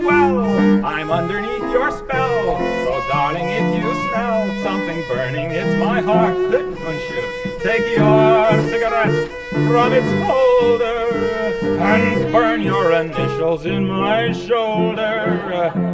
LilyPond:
\new Staff \with { instrumentName = "viola" } { \time 4/4 \tempo 4 = 142 f'4 ais'4 gis'2~ | gis'4 ais'4 b'4 cis''4 | b'4 cis''4 b'2~ | b'4 ais'4 fis'2 |
b'2 ais'4 fis'4 | b'8 ais'8 gis'8 ais'8 b'2~ | b'2 ais'2 | b'4 dis'4 ais'4 gis'4 | }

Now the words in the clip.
well I'm underneath your spell. So, darling, if you smell something burning, it's my heart. Don't you take your cigarette from its holder and burn your initials in my shoulder,